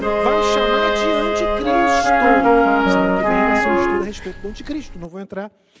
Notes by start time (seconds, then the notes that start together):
0.00 G#3 G#4 C5 D#5
1.61 C#3 C#5 F5
2.02 C#4 G#4
2.22 C4
2.43 A#3 A#4
2.65 G#3
2.82 F#3 D#5
3.21 G#3 C4 G#4
3.60 C#3 F4 C#5